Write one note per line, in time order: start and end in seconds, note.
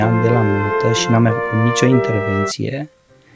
0.00 0.30 F3
0.00 1.90 F4
0.00 1.26 A4
0.00 1.23 C5
0.30 0.62 G3
0.64 0.95 A3
0.95 1.25 F3
1.25 1.88 A#3
1.25 2.51 A#4
1.25 1.90 D5
1.89 2.51 G3
1.89 2.51 G4
1.89 2.51 E5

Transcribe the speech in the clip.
ani de la nuntă și n-am mai făcut nicio intervenție